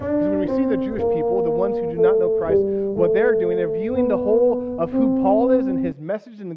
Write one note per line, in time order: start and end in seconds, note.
0.00 0.47 D4
0.47 0.97 C4
0.98 1.96 A#3
1.96 2.45 A3
2.48 2.95 G3
2.95 3.93 A3
3.93 4.92 B3
4.92 5.90 C4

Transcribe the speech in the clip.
Because when we see the Jewish people, the ones who do not know Christ, what they're doing, they're viewing the whole of who Paul is and his message in the